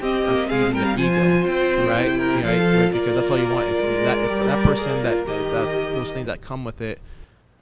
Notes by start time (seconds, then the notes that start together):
0.00 C4 G4 D#5
0.24 A#3
0.48 G#3 G#4 F5
0.72 G3 A#4 G5
0.85 F5
0.96 F3 F4 C5 G#5
1.46 C4 G5
1.96 C3 E4
2.17 A#4
2.42 F3 F4 A4 F5
2.92 A#3 A#4 D5
3.81 G#3
4.27 G3 G4
4.77 A#3 G#4
5.03 F4
5.25 D#3 G4 D#5